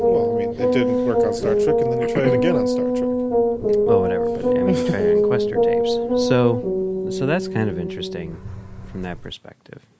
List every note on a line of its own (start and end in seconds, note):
0.00 0.55 A#3
0.59 1.13 B3
1.13 1.40 A#3
1.41 1.67 G#3
1.67 2.22 A#3
2.22 3.31 B3
3.31 3.58 A#3
3.63 3.86 G#3
3.86 4.41 A#3
4.42 4.97 B3
4.97 5.52 G#3
5.54 6.08 A#3
6.08 6.63 B3
6.63 8.28 F#3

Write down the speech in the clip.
Well, I mean, it didn't work on Star Trek, and then he tried it again on Star Trek. well, whatever. But I mean, he tried it on Questor tapes. So, so that's kind of interesting from that perspective.